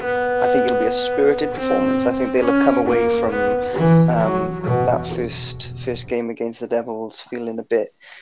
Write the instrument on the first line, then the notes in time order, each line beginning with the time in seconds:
double bass
0.00 B3
1.56 C4
2.41 C#4
2.89 A#3
3.30 B3
3.79 E3
4.21 F#3
4.66 B2